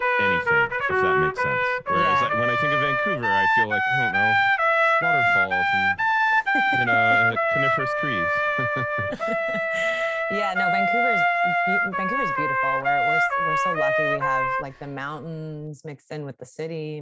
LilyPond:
\new Staff \with { instrumentName = "trumpet" } { \time 4/4 \tempo 4 = 131 b'4 ais'8 b'16 cis''16 fis'4 b'4 | cis''4 d''2 a''4 | fis''4 g''4 e''4 f''4 | g''4 a''4 g''4 f''4 |
e''4 d''2. | e''2. f''4~ | f''2 cis''4 c''4 | f''4 cis''4 dis''4 c''4 | }